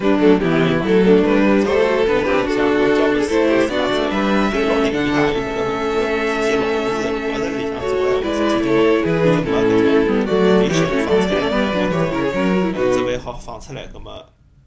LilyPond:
<<
  \new Staff \with { instrumentName = "violin" } { \time 4/4 \tempo 4 = 146 b'8 a'8 g'4 a'4 b'4 | c''4 b'4 a'2 | c''4 d''4 e''2 | fis''4 e''2.~ |
e''2. cis''4 | d''4 cis''4 b'4 a'4~ | a'4 d''4 cis''4 d''4~ | d''4 cis''2 b'4 | }
  \new Staff \with { instrumentName = "violin" } { \time 4/4 d'4 e'4. d'4. | a'4. g'8 fis'4.~ fis'16 gis'16 | a'8 g'8 fis'4 b'4 a'4~ | a'1~ |
a'1 | b'4 a'4 gis'4 e'4~ | e'4 fis'4 g'8 fis'16 e'16 a'8 g'16 a'16 | b'4. ais'16 gis'16 ais'4 fis'4 | }
  \new Staff \with { instrumentName = "viola" } { \time 4/4 g8 a8 b4 a4. g8~ | g8 fis8 d'2. | e'4 d'2 cis'4 | d'4 cis'2.~ |
cis'2. fis'4 | e'2~ e'8 d'8 cis'4~ | cis'8 b8 a4 e'8 cis'8 a8 d'16 cis'16 | b8 d'8 g'8 e'8 cis'8 fis'16 e'16 dis'4 | }
  \new Staff \with { instrumentName = "cello" } { \time 4/4 g8 fis8 e4 fis4 g4 | a4 b8 c'8 d'2 | a4 b8 a8 g4 a4 | d4 a2.~ |
a1 | gis4 a4 e4 a,4 | a8 g8 fis4 e8 a8 fis8 b16 a16 | g8 fis8 e8 cis8 fis4 b,4 | }
>>